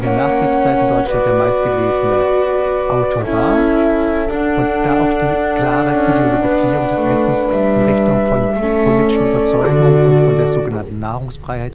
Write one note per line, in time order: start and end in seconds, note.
0.00 1.06 A#3
0.00 1.07 C#4
0.00 1.05 C#5
0.00 1.09 F#5
1.05 3.21 B3
1.05 3.22 F#4
1.05 3.19 B4
1.05 3.23 D5
3.21 4.29 C#4
3.21 4.27 E4
3.21 6.40 A4
3.21 4.31 E5
4.27 8.56 D4
4.27 5.91 D4
4.27 7.50 F#5
5.91 6.44 C#4
6.40 6.96 B3
6.40 8.55 B4
6.96 7.50 A3
7.50 8.55 G3
7.50 9.11 E5
8.55 9.62 A3
8.55 9.64 C#4
8.55 10.73 A4
9.12 10.73 D5
9.64 10.73 D3
9.64 10.71 F#4